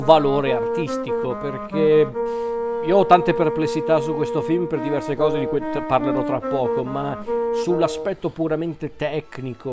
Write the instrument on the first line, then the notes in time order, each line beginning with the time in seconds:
bassoon
0.00 G#3
0.44 A#3
0.85 C4
1.06 A#3
1.27 G#3
1.70 G3
1.89 G#3
2.13 A#3
4.73 D#4
5.16 D#3
5.58 D#4
5.97 D4
6.41 C4
6.61 A#3
6.84 G#3
7.25 A#3
7.66 D#3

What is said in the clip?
valore artistico, perché io ho tante perplessità su questo film per diverse cose di cui parlerò tra poco, ma sull'aspetto puramente tecnico